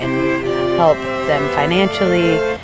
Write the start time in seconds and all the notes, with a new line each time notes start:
0.00 C3 E4 G4 C5
0.42 F4 D5
0.81 C4 G4 C5 E5
1.29 B3
1.69 A4 D5 F5
1.75 A3
2.14 C5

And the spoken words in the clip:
and help them financially.